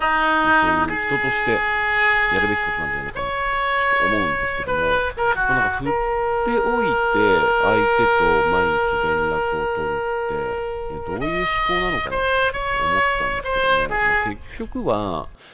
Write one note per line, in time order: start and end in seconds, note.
0.00 0.88 D#4
0.88 3.12 G#4
3.15 4.66 C#5
4.66 5.11 B4
5.17 5.35 A#4
5.35 5.80 F#4
5.85 11.20 A#4
11.20 12.10 D#5
12.10 12.52 C5
12.52 13.42 C#5
13.44 13.88 C5
13.89 14.34 G#4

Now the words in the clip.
まあ、そういう人としてやるべきことなんじゃないのかなってちょっと思うんですけども、まあ、なんか振っておいて相手と毎日連絡を取るっていやどういう思考なのかなってちょっと思ったんですけども、まあ、結局は